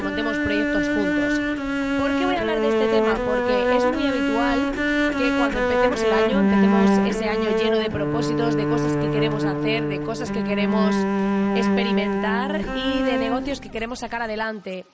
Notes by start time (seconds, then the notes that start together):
0.00 D4
1.56 C#4
2.39 A3
3.16 B3
3.93 C#4
4.76 D4
5.12 C#4
5.53 B3
5.93 A3
6.31 G3
7.12 A3
7.90 D3
10.25 G3
12.66 C4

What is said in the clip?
montemos proyectos juntos. ¿Por qué voy a hablar de este tema? Porque es muy habitual que cuando empecemos el año, empecemos ese año lleno de propósitos, de cosas que queremos hacer, de cosas que queremos experimentar y de negocios que queremos sacar adelante.